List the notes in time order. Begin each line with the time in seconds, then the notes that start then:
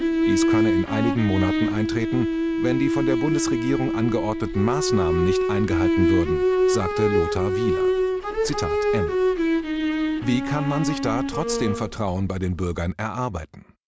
0.00 E4
0.87 C#4
1.17 D#4
1.74 E4
4.53 F#4
5.69 E4
6.24 F#4
6.80 G#4
7.35 F#4
8.23 G#4
8.34 A4
8.52 G#4
9.07 F#4
9.36 E4
9.63 D#4
10.23 C#4
11.32 A#3